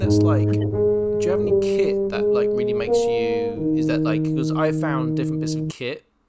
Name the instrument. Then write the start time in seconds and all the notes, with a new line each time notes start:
tuba
0.00 G#2
0.72 G#3
1.45 G3
2.11 G#3
2.87 A#3
3.56 D#3